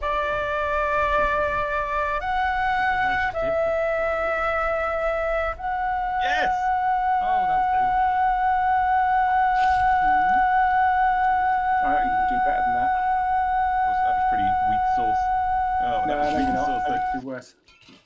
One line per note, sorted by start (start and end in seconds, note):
0.01 2.20 D5
2.20 3.31 F#5
3.33 5.55 E5
5.57 17.20 F#5